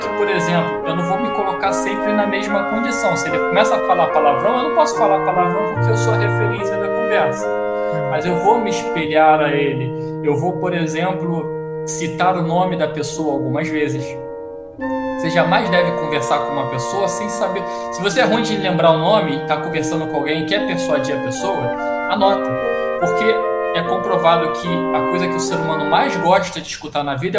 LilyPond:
<<
  \new Staff \with { instrumentName = "trumpet" } { \time 4/4 \tempo 4 = 73 c''4 cis''4 dis''4 f''4~ | f''8 dis''8 cis''4 c''4 ais'4 | dis''4 f''2 g''4~ | g''1~ |
g''2 a''4 ais''4~ | ais''2 g''2~ | g''4 gis''4 g''8 f''8 dis''4 | f''8 dis''8 d''4 c''4 ais'4 | }
  \new Staff \with { instrumentName = "horn" } { \time 4/4 gis'2.~ gis'8 ais'8 | c''4. ais'4 a'8 f'4 | ais'4 c''4 ais'2~ | ais'1~ |
ais'2 c''4 d''4~ | d''2 ais'2~ | ais'4 c''4 d''4 c''4~ | c''4 ais'4 g'2 | }
  \new Staff \with { instrumentName = "trombone" } { \time 4/4 dis'4 cis'4 dis'4 cis'4 | c'4 f'4 fis'8 f'16 dis'16 d'4 | dis'2 d'4 dis'4~ | dis'1~ |
dis'2. f'4~ | f'2 dis'2~ | dis'2 d'4 g'4 | f'2 dis'4 d'4 | }
  \new Staff \with { instrumentName = "tuba" } { \time 4/4 gis4 cis'4 c'4 cis'4 | a4 ais4 dis8 f8 ais,4 | g4 gis4 ais4 dis4~ | dis1 |
dis'4 cis'4 c'4 ais4~ | ais2 dis2 | dis'4 c'4 b4 c'8 ais8 | a4 ais4 c'4 g4 | }
>>